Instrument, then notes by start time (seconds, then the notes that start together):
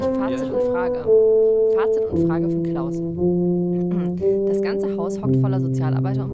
tuba
0.00 C4
0.52 B3
1.05 A3
2.11 E3
3.16 F3
4.19 G3
5.23 C3